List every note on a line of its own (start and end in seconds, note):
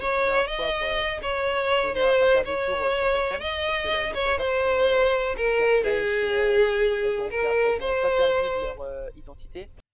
0.00 0.47 C#5
0.47 1.20 D#5
1.22 1.94 C#5
1.94 2.43 C5
2.45 3.40 C#5
3.40 4.13 D#5
4.14 4.38 C#5
4.38 5.35 C5
5.36 5.83 A#4
5.83 7.29 G#4
7.30 7.79 A#4
7.80 8.77 C5